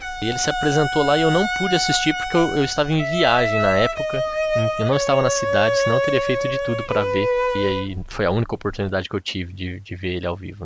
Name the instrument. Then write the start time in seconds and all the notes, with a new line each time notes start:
violin
0.00 F#5
2.98 E5
3.95 D#5
4.92 C#5
6.88 B4